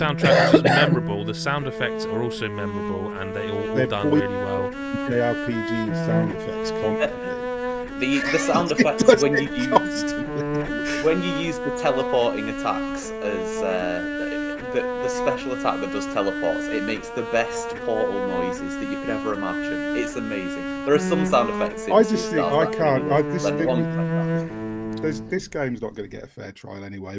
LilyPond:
\new Staff \with { instrumentName = "cello" } { \time 4/4 \tempo 4 = 76 e2 a4 gis4 | a4 b4 cis'8 d'8 e'8 e8 | a4 b4 cis'4 a4 | d'4 d8 d'8 cis'8 b4 cis'8~ |
cis'8 a4 d'4 b4 cis'8~ | cis'8 d'4 ais4 b4 cis'8~ | cis'8 d'4 cis'4 fis8 gis8 a8~ | a4 d4 e4 a,4 | }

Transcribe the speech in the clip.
soundtrack which is memorable. The sound effects are also memorable, and they all, all They're done boy- really well. JRPG sound effects constantly. The the sound effects when you use constantly. when you use the teleporting attacks as uh, the the special attack that does teleports, it makes the best portal noises that you could ever imagine. It's amazing. There are some sound effects. In I just think I can't- I just then think one we- said that. There's this game's not going to get a fair trial anyway.